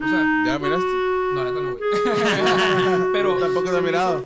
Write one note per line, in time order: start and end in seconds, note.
0.00 0.56 D#4
0.60 1.77 F#4
1.78 2.35 G#4
2.35 4.24 F#4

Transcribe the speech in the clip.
O sea, ¿Ya la miraste? no, la neta no, güey. Pero. Yo tampoco se la he mirado.